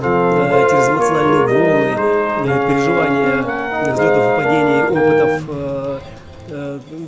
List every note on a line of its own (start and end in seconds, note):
0.00 0.49 F3
0.00 0.49 C4
0.00 0.49 A4
0.00 0.99 F5
0.49 0.98 A3
0.49 1.49 F4
0.49 0.95 C5
0.95 1.23 A#3
0.95 1.93 A#4
0.95 1.47 C#5
1.25 1.48 G#3
1.47 1.97 G3
1.47 2.47 D#4
1.47 1.96 D#5
1.97 2.44 G#3
1.97 3.46 G#4
1.97 2.46 C5
2.44 2.93 C#3
2.44 3.70 C#4
2.44 3.45 F5
2.96 3.20 C#4
3.22 3.44 C4
3.44 3.93 A#3
3.44 3.93 A#4
3.44 3.95 F#5
3.70 4.43 D#4
3.93 4.41 G#3
3.93 4.43 C5
3.93 4.94 F5
4.41 4.91 A#3
4.41 4.92 D4
4.41 5.42 A#4
4.91 5.40 D#3
4.91 5.41 A#3
4.91 5.43 G5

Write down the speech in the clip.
э, через эмоциональные волны, э, переживания взлетов и падений, опытов, э, э,